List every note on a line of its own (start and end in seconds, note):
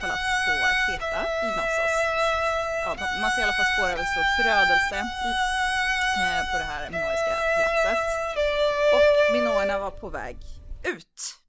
0.00 0.98 F#5
1.00 2.96 E5
2.96 3.95 F#5
3.96 4.92 G5
4.92 6.89 F#5
6.92 8.36 E5
8.36 9.83 D5